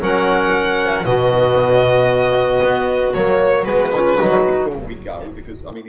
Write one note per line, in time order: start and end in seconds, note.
0.00 1.04 F#3
0.00 1.04 C#4
0.00 1.05 A#4
0.00 1.04 F#5
1.04 2.61 B2
1.04 3.13 B3
1.04 3.93 F#4
1.04 3.13 D#5
2.62 3.14 B3
3.13 3.65 F#3
3.13 3.66 A#3
3.13 3.64 C#5
3.64 4.17 G#3
3.64 3.92 B3
3.64 4.69 B4
3.94 4.19 C#4
3.94 4.17 F4
4.17 4.73 F#3
4.17 4.71 D#4
4.17 4.69 F#4